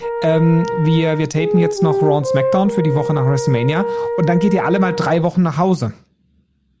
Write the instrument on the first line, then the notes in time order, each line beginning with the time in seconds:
horn
0.00 A#4
1.36 G#4
1.75 G4
2.21 C5
2.64 A#4